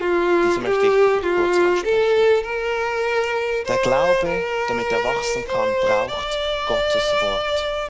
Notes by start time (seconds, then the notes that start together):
0.00 F4
0.64 G4
1.23 F4
1.84 A4
2.43 A#4
3.64 C5
4.24 A#4
5.47 C5
6.07 D5